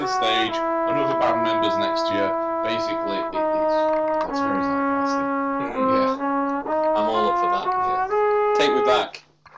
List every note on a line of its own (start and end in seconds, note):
0.00 0.48 F#4
0.48 3.33 E4
3.33 4.28 D#4
4.29 5.72 C#4
5.73 6.17 C4
6.17 6.65 C#4
6.66 7.13 D#4
7.13 7.61 F4
7.64 8.10 F#4
8.10 9.02 G#4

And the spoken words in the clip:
the stage, another band members next year. Basically, it, it's that's very zeitgeisty. Mm, Yeah, I'm all up for that. yeah. Take me back.